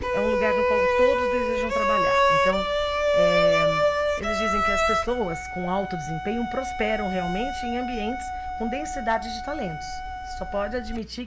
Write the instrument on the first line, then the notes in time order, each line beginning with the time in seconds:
violin
0.02 B4
1.69 C#5
2.52 D5
4.23 E5
5.07 F#5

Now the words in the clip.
é um lugar no qual todos desejam trabalhar. Então, é, eles dizem que as pessoas com alto desempenho prosperam realmente em ambientes com densidade de talentos. Só pode admitir